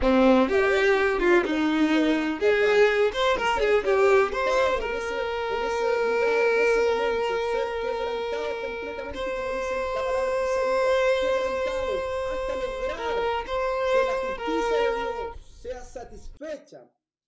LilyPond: \new Staff \with { instrumentName = "violin" } { \time 4/4 \tempo 4 = 125 c'4 g'4. f'8 dis'4~ | dis'4 gis'4. c''8 ais'8 gis'8 | g'4 c''4 ais'2~ | ais'1~ |
ais'2. c''4~ | c''1~ | c''2. ais'4 | c''2 ais'2 | }